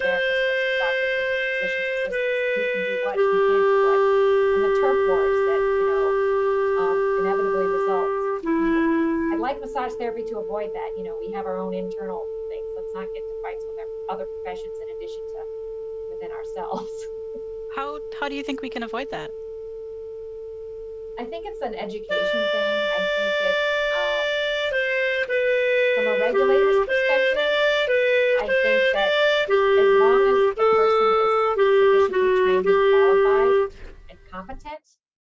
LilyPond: \new Staff \with { instrumentName = "clarinet" } { \time 4/4 \tempo 4 = 57 c''2 b'4 g'4~ | g'1 | e'4 a'2.~ | a'1~ |
a'1~ | a'4 d''2~ d''8 c''8 | b'4 g'8 c''8 d''8 b'8 c''8 d''8 | g'4 a'4 g'8 fis'8 g'4 | }